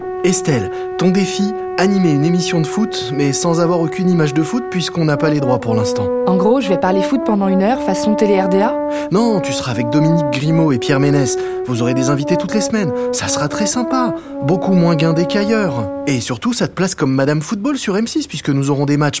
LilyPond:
\new Staff \with { instrumentName = "horn" } { \time 4/4 \tempo 4 = 118 fis'1~ | fis'1~ | fis'2 d'8 cis'8 b4~ | b4 cis'8 d'8 e'8 cis'8 d'4~ |
d'2 cis'4 d'4~ | d'8 cis'8 fis'2 e'4 | d'8 cis'8 b4 cis'8 d'8 e'4 | cis'1 | }